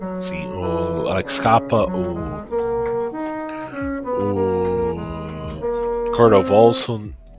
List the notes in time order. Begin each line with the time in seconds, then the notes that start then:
0.00 F#3
0.59 E3
1.23 C#3
1.85 F#3
2.13 G#3
2.49 A#3
3.11 D#4
3.71 C#4
4.03 B3
4.34 A#3
4.95 G#3
5.60 A#3
6.22 C4